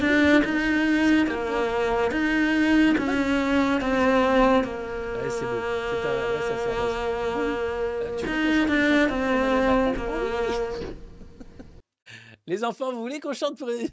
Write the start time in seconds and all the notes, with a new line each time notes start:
0.00 D4
0.44 D#4
1.26 A#3
2.11 D#4
2.97 C#4
3.81 C4
4.64 A#3
8.26 D#4
8.67 D4
9.09 C4
9.96 A#3